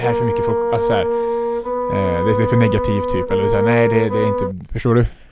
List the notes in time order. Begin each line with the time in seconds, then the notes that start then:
0.00 A#3
1.62 B3
3.28 A#3
4.07 B3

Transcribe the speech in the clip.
här är för mycket folk. Alltså så här, eh, det, är för negativt typ. Eller så här, nej det, det är inte, förstår du?